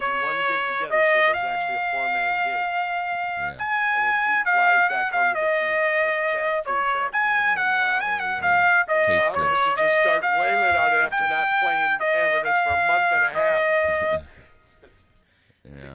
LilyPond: \new Staff \with { instrumentName = "trumpet" } { \time 4/4 \tempo 4 = 135 cis''2 dis''4 f''4~ | f''1 | gis''2 f''4 fis''8 f''8 | dis''2. cis''4 |
gis''4 fis''4 gis''8 fis''8 f''4 | dis''4 cis''4 dis''4 f''4~ | f''4 g''2 dis''4 | f''2 dis''2 | }